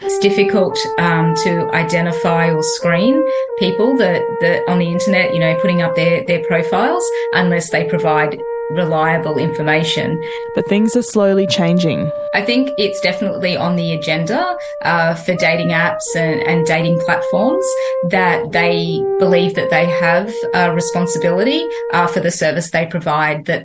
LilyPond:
\new Staff \with { instrumentName = "horn" } { \time 4/4 \tempo 4 = 86 g'4 a'2 ais'4 | c''4 ais'2 c''4~ | c''4 ais'2 a'4 | ais'1 |
d''1~ | d''2 dis''4 ais'4 | c''2 ais'8 gis'8 g'4 | c''4 ais'2. | }